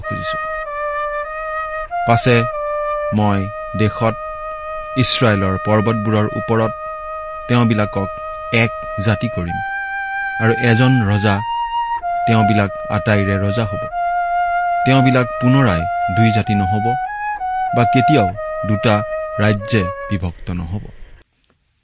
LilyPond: \new Staff \with { instrumentName = "flute" } { \time 4/4 \tempo 4 = 95 dis''4 d''4 dis''4 f''8 dis''8 | d''4 dis''2.~ | dis''1~ | dis''2. g''4~ |
g''4. gis''8 ais''4 f''4 | dis''2 f''2 | dis''4 f''4 fis''4 gis''8 fis''8 | f''4 dis''2 cis''4 | }